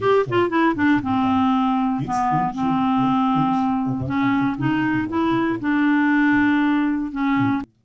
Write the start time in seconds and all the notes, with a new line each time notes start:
0.00 G4
0.29 F4
0.49 E4
0.75 D4
1.02 C4
2.04 B3
2.53 C4
4.05 C#4
4.58 D#4
5.08 E4
5.60 D4
7.11 C#4